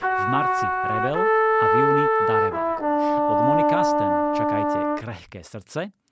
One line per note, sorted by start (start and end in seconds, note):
0.02 1.13 F#4
1.13 2.52 A4
2.52 2.79 E4
2.79 5.01 D4